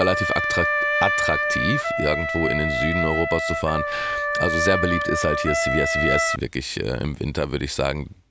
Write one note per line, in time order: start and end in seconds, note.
0.00 1.82 D5
1.83 3.64 E5
3.66 5.45 D5
5.45 6.36 E5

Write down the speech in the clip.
relativ attraktiv, irgendwo in den Süden Europas zu fahren. Also sehr beliebt ist halt hier CVS. CVS wirklich äh, im Winter, würde ich sagen,